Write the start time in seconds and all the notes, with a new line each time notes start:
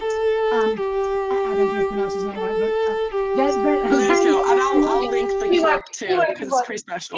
0.00 A4
0.77 G4
2.35 A4
3.11 G4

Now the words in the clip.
Um, I, don't think I pronounced his name right, but uh, there, there, and I'll, I'll link the clip too because it's pretty special.